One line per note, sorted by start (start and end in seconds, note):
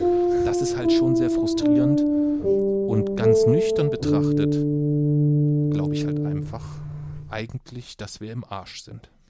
0.00 0.80 F4
0.82 1.60 E4
1.60 2.40 D4
2.43 3.19 G3
3.19 3.99 A3
4.01 6.41 D3